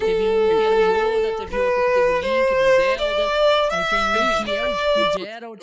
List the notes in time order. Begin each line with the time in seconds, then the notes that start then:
0.00 A4
1.52 B4
2.23 C5
2.98 D5
3.69 E5
4.46 D5